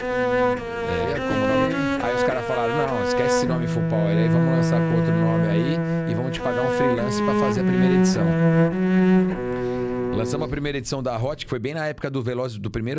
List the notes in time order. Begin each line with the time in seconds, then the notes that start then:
0.00 B3
0.57 A#3
1.17 C4
1.71 C#4
2.00 B3
2.32 A#3
2.88 B3
3.46 E3
6.38 B3
6.99 G#3
7.55 F#3
8.17 E3
8.71 F#3
9.34 B2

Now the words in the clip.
Hum, é, como que... nome. Aí os caras falaram: não, esquece esse nome Full Power aí, vamos lançar com outro nome aí e vamos te pagar um freelance para fazer a primeira edição. Lançamos a primeira edição da Hot, que foi bem na época do, Veloz, do primeiro